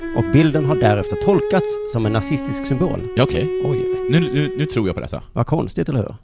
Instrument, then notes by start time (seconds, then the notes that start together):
viola
0.00 E4
0.50 F#4
0.96 G#4
2.02 C#4
2.98 F#4